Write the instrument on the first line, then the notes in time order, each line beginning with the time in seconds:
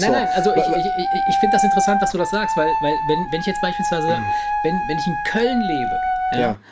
flute
0.00 F#5
1.03 G5
2.17 A5
3.25 G#5
5.42 F#5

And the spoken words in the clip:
Nein, so. nein, also ich, ich, ich, finde das interessant, dass du das sagst, weil, weil wenn, wenn ich jetzt beispielsweise, wenn, wenn ich in Köln lebe ja, Ja.